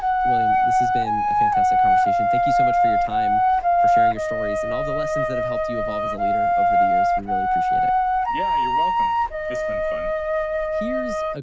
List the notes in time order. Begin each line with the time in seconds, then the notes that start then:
0.00 F#5
1.03 G#5
1.53 F#5
2.05 F5
3.09 F#5
3.62 F5
4.14 D#5
6.16 F5
7.25 F#5
8.24 A#5
9.30 D#5